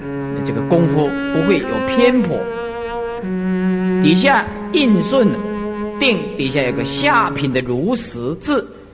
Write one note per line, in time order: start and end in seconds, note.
0.00 1.05 C#3
1.05 1.58 C#4
1.62 2.15 C4
2.15 3.22 A#3
3.22 4.29 F#3
4.31 6.43 G#3
6.43 7.50 C#3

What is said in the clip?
这个功夫，不会有偏颇。底下应顺定，底下有个下品的如实字，